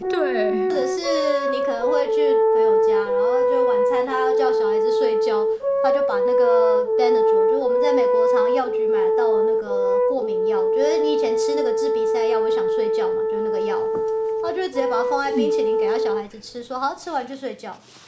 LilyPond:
\new Staff \with { instrumentName = "horn" } { \time 4/4 \tempo 4 = 118 fis'2 cis''4. b'8 | a'2 b'2 | a'2. cis''4 | b'4. a'4. b'4~ |
b'4 a'2 b'4 | a'1~ | a'1~ | a'4 b'4 a'2 | }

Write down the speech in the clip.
对，或者是你可能会去朋友家，然后就晚餐他要叫小孩子睡觉，他就把那个 Benadryl，就是我们在美国常药局买到那个过敏药，就是你以前吃那个治鼻塞药，我想睡觉嘛，就是那个药，他就会直接把它放在冰淇淋给他小孩子吃，说好吃完就睡觉。